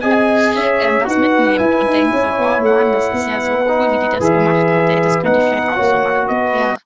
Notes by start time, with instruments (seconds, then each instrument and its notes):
0.00 tuba C4, trombone G#4, horn D#5, trumpet G#5
0.54 tuba C#4, horn C#5, trumpet E5
1.03 tuba D#4, trombone F#4, horn B4, trumpet F#5
1.56 trombone E4, tuba E4, trumpet G#5
1.85 tuba D#4
2.10 tuba C#4, horn C#5
2.38 tuba B3
2.61 tuba A3, trumpet F#5
3.12 tuba B3, horn B4
3.68 trombone D#4
4.19 tuba E3, trombone G#4, trumpet E5
5.23 tuba B3, trombone D#4, trumpet F#5
5.74 tuba A#3, trombone F#4, horn C#5
6.27 tuba B3, horn B4, trumpet D#5